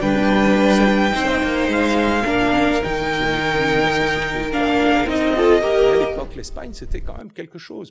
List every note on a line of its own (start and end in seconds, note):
0.00 1.13 G3
0.00 1.10 D4
0.00 1.12 B4
0.00 1.69 G5
1.10 1.42 C4
1.10 2.22 D#4
1.10 2.24 C5
1.42 1.67 A#3
1.67 2.23 G#3
1.67 2.83 F5
2.25 2.82 A#3
2.25 2.81 D4
2.25 5.34 A#4
2.83 4.52 D#3
2.83 4.51 D#4
2.83 4.51 G5
4.51 5.05 A#3
4.51 5.07 D4
4.51 5.08 F5
5.05 5.61 C4
5.05 5.35 D#4
5.05 6.21 D#5
5.36 5.62 F4
5.36 5.62 A4
5.61 6.17 A#3
5.61 6.18 G4
5.61 6.18 A#4